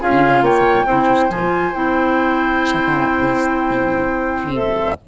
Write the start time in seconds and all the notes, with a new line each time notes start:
0.00 C#4 F4 G#4 F5
0.41 A#3 C#5 G5
0.85 C4 E4 C5
1.29 F3 F4 G#5
1.73 C4 E4 G5
4.52 A4 E5